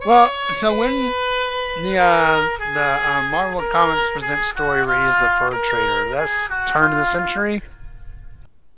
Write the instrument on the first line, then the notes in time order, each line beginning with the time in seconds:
oboe
0.00 C#5
0.68 B4
1.98 A#4
2.59 G#4
3.58 A#4
4.21 G#4
4.55 F#4
4.87 F4
5.51 A#4
6.17 G#4
6.49 F#4
6.79 F4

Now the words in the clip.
Well, so when the uh, the uh, Marvel Comics present story where he's the fur trader, that's turn of the century.